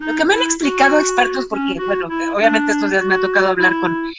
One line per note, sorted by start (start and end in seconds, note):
0.00 0.28 D#4
0.30 0.60 E4
0.60 1.48 F#4
1.49 1.75 C#4
1.75 2.05 F#4
2.06 2.36 E4
2.39 2.96 D4
2.96 3.55 F#4
3.55 4.13 E4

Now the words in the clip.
Lo que me han explicado expertos, porque, bueno, obviamente estos días me ha tocado hablar con,